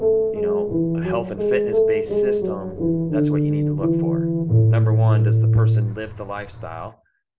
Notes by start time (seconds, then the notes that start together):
0.00 A3
0.34 G#3
0.71 E3
1.03 F#3
1.37 G#3
1.71 A3
2.09 G#3
2.40 F#3
2.80 E3
3.09 D3
3.80 E3
4.49 A2